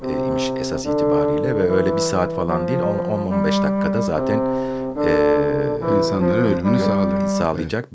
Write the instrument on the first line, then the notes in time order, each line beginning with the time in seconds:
bassoon
0.00 C3
0.83 D3
1.65 E3
2.46 F3
3.28 G3
4.14 C3
4.94 D3
5.80 E3
6.19 F3
6.62 G3